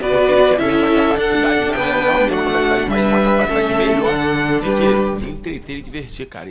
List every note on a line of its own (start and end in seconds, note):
0.00 0.58 B3
0.00 0.57 F#4
0.00 0.59 B4
0.00 0.58 D5
0.57 1.16 C#4
0.57 1.14 E4
0.57 1.76 A4
0.57 1.16 E5
1.16 1.73 D4
1.16 3.47 D4
1.16 1.72 F#5
1.72 2.28 B3
1.72 2.30 B4
1.72 2.29 G5
2.28 2.86 A3
2.28 2.88 F#4
2.28 2.89 F#5
2.87 3.44 G3
2.87 3.48 B4
2.87 4.03 E5
3.47 4.05 A3
3.47 4.04 C#4
3.47 4.63 A4
4.03 4.63 D3
4.03 5.20 D4
4.03 4.60 F#5
4.61 5.21 G3
4.61 5.22 G4
4.61 5.19 B4